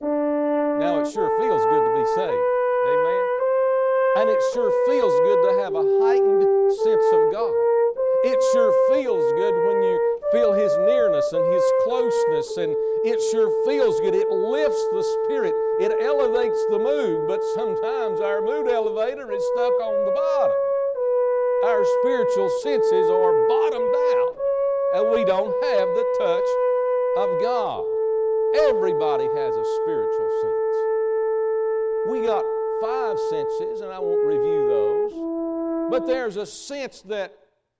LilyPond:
\new Staff \with { instrumentName = "horn" } { \time 4/4 \tempo 4 = 53 d'4 a'4 b'4 c''4 | b'4 g'4 a'8 ais'8 c''4 | ais'4 d''4 c''8 ais'8 a'4~ | a'1~ |
a'4 b'8 cis''4 b'4. | a'4 b'8 cis''4 b'4.~ | b'8 a'2.~ a'8~ | a'2 gis'4 e'4 | }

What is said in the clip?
Now, it sure feels good to be saved. Amen? And it sure feels good to have a heightened sense of God. It sure feels good when you feel His nearness and His closeness, and it sure feels good. It lifts the spirit, it elevates the mood, but sometimes our mood elevator is stuck on the bottom. Our spiritual senses are bottomed out, and we don't have the touch of God. Everybody has a spiritual sense. We got five senses, and I won't review those, But there's a sense that,